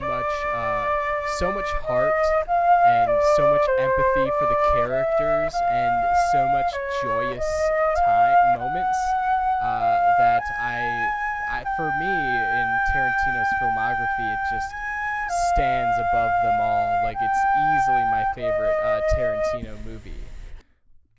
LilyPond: \new Staff \with { instrumentName = "flute" } { \time 4/4 \tempo 4 = 98 d''2. dis''4 | f''4 d''4 c''4 d''4 | e''4 f''2 cis''4 | dis''4 f''4 fis''2 |
f''4 gis''2 g''4~ | g''1 | gis''4 f''2. | g''2 dis''2 | }